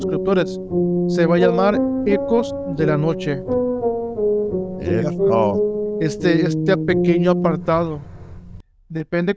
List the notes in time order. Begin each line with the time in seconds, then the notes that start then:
0.00 F#3
0.70 F3
1.37 A#3
1.72 C4
2.08 C#4
2.78 F#3
3.47 B3
3.81 A#3
4.15 G#3
4.51 F#3
4.86 F3
5.18 G3
5.51 G#3
6.19 D#3
6.89 F3